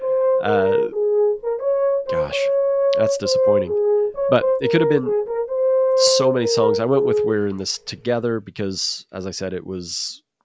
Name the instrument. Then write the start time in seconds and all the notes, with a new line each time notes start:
horn
0.00 C5
0.45 A#4
0.92 G#4
1.43 A#4
1.59 C#5
2.06 C5
2.29 C#5
3.22 C5
3.66 G#4
4.14 C#5
4.39 C5
4.61 A#4
5.03 G#4
5.26 A#4
5.48 C5
6.41 A#4
6.90 G#4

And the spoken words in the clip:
Uh, gosh, that's disappointing. But it could have been so many songs. I went with "We're in This Together" because, as I said, it was